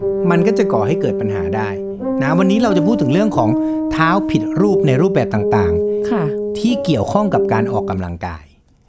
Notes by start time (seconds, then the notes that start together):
0.00 G3
1.99 C4
2.65 D4
3.35 D#4
4.67 G3
5.34 G#3
6.68 C#4
7.31 G3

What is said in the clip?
มันก็จะก่อให้เกิดปัญหาได้นะวันนี้เราจะพูดถึงเรื่องของเท้าผิดรูปในรูปแบบต่างค่ะๆที่เกี่ยวข้องกับการออกกำลังกาย